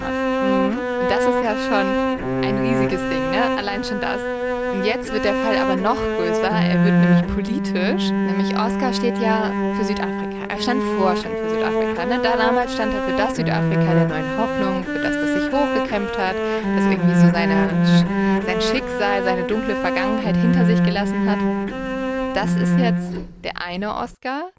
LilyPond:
\new Staff \with { instrumentName = "cello" } { \time 4/4 \tempo 4 = 83 c'4 b4 c'4 c4 | c'4 b2 c'4 | a4 f4 g2~ | g2~ g8 gis4 a8~ |
a8 b4 c'4 e4 c'8~ | c'8 d'4 c'8 ais8 a8 g8 f8 | g8 f8 g8 a8 b4 c'4 | f4 g4 c'4 f4 | }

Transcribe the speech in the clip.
hat. Mhm. Und das ist ja schon ein riesiges Ding, ne? Allein schon das. Und jetzt wird der Fall aber noch größer. Er wird nämlich politisch. Nämlich Oscar steht ja für Südafrika. Er stand vor schon für Südafrika. Ne? Da damals stand er für das Südafrika der neuen Hoffnung, für das, das sich hochgekämpft hat, das irgendwie so seine, sein Schicksal, seine dunkle Vergangenheit hinter sich gelassen hat. Das ist jetzt der eine Oscar,